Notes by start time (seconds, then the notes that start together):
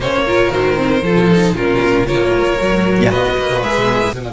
0.00 A#3 C#4 C5 C#5
0.26 F4 A#4
0.50 D#3 F#4 C5
0.75 C4
1.02 F3 F4 A4
1.31 D#4
1.55 A#2 C#4 F4 A#4
2.05 A#3 F4 A#4 C#5
2.58 F#3 F#4
3.09 B3 B4 D#5
3.37 A#3
3.61 G#3 G#4 E5